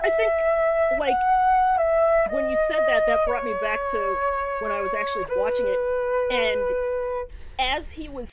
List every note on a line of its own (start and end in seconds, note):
0.00 1.00 E5
1.04 1.77 F#5
1.77 2.27 E5
2.28 3.27 D#5
3.27 5.27 C#5
5.28 7.28 B4